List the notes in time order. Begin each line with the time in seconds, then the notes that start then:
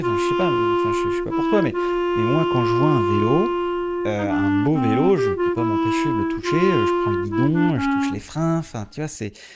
0.00 F4
1.27 E4
1.70 F4
4.15 D#4
4.26 D4
4.71 C4
5.14 G4
5.36 F4
5.54 E4
6.42 F4
7.28 E4
7.50 D4
7.72 C#4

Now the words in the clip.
Enfin, je sais pas, enfin, je, je sais pas pour toi, mais, mais moi, quand je vois un vélo, un beau vélo, je peux pas m'empêcher de le toucher. Je prends le guidon, je touche les freins. Enfin, tu vois, c'est